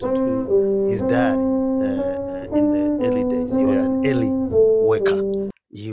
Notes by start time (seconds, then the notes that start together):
0.02 C4
0.48 G3
0.99 C4
1.96 C#4
2.51 D4
2.98 B3
3.50 C4
4.51 A3
4.99 G3